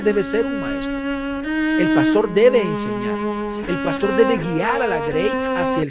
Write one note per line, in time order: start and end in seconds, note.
0.00 1.43 C#4
1.43 2.16 D#4
2.16 3.62 G#3
3.67 4.00 C#4
4.00 4.37 C4
4.41 5.11 A#3
5.11 5.83 C4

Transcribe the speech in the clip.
debe ser un maestro. El pastor debe enseñar. El pastor debe guiar a la grey hacia el